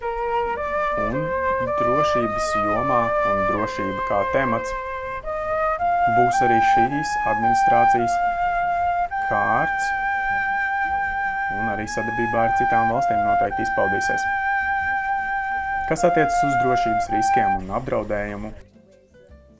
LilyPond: \new Staff \with { instrumentName = "flute" } { \time 4/4 \tempo 4 = 109 ais'4 d''4 c''4 d''4 | dis''4 d''4. c''4.~ | c''4. dis''4 f''4 g''8~ | g''8 gis''4 g''4 f''4.~ |
f''8 g''2.~ g''8~ | g''4. gis''4 g''4 f''8~ | f''8 g''2.~ g''8~ | g''4 f''2 g''4 | }